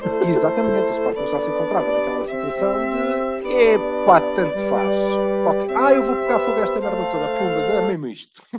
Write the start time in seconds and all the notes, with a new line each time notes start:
0.00 A3 E4 A4 C5
1.14 B3 D4 D5
1.72 G4
2.27 C4 E5
3.42 B3 D4 D5
4.53 G3 G4 B4
5.67 C4 C5 E5
6.24 B3
6.79 A3 A4 F5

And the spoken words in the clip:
Exatamente, o Sporting já se encontrava naquela situação de epá, tanto faz. Qualquer... Ah, eu vou pegar fogo a esta merda toda, pumbas, é mesmo isto.